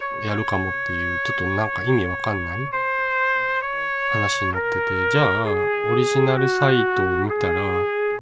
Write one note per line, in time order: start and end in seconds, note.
0.00 2.72 C#5
2.72 3.61 C5
3.61 4.52 C#5
4.54 5.45 A#4
5.45 6.36 G#4
6.36 7.27 F#4
7.28 8.19 G#4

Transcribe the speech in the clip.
やるかもっていう、ちょっとなんか意味わかんない話になってて、じゃあ、オリジナルサイトを見たら、